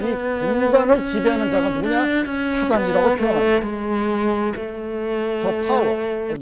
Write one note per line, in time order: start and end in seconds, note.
0.00 0.91 B3
0.95 1.83 C#4
1.83 2.25 D4
2.25 2.71 C#4
2.75 3.17 B3
3.17 3.62 A3
3.62 4.52 G#3
4.55 6.36 A3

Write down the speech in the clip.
이 공간을 지배하는 자가 누구냐? 사단이라고 표현합니다. The power of